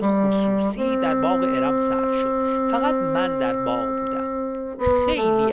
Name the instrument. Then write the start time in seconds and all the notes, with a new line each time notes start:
bassoon
0.00 G3
0.76 C4
4.78 B3
5.16 A3